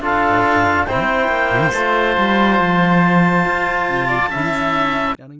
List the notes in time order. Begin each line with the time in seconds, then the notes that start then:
0.00 D4 F4 A4 F5
0.85 C4 E4 C5 G5
1.28 A#3
1.72 A3 F4 A5
2.17 G3
2.59 F3
3.45 F4
4.07 D5
4.29 C#4 E4 E5